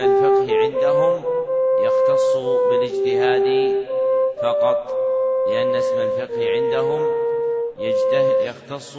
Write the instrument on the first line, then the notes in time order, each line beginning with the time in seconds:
horn
0.00 G4
0.47 A4
0.73 C5
1.22 B4
1.45 C5
2.42 B4
2.89 G4
3.86 C5
4.36 D5
4.86 C5
6.28 A#4
7.77 C5